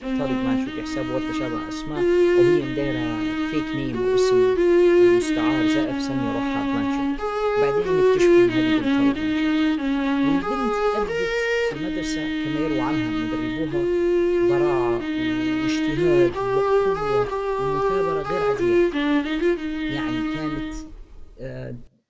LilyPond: \new Staff \with { instrumentName = "viola" } { \time 4/4 \tempo 4 = 92 c'4 dis'2 f'4 | dis'2 fis'4 f'4 | dis'4 cis'2 gis'4 | fis'8 f'8 dis'8 cis'8 dis'4 cis'4 |
gis'4 ais'4 dis'2~ | dis'4 f'2 dis'4~ | dis'8 f'8 g'4 gis'8 g'4. | gis'8 f'8 d'8 dis'16 f'16 dis'2 | }